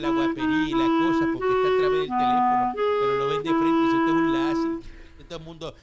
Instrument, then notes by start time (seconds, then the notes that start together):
clarinet
0.00 E4
0.35 D#4
0.68 E4
1.38 F#4
2.05 B3
2.74 G#4
3.43 E4